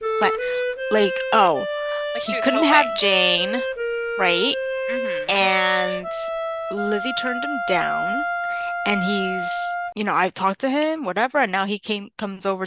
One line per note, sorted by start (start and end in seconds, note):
0.01 0.38 A4
0.38 0.75 B4
0.76 1.51 C5
1.52 2.25 D5
2.25 3.00 E5
3.00 3.36 D5
3.36 3.74 C5
3.76 4.50 A#4
4.50 5.25 C5
5.26 6.01 D5
6.02 6.75 E5
6.75 9.92 F5